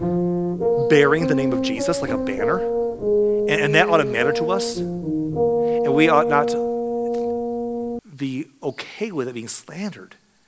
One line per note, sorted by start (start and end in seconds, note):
0.00 0.58 F3
0.60 1.19 A#3
1.19 1.76 C4
1.76 2.06 C#4
2.07 2.37 C4
2.38 2.98 A#3
3.00 4.17 G#3
4.17 4.75 A#3
4.75 5.02 F3
5.02 5.31 D#3
5.35 7.99 A#3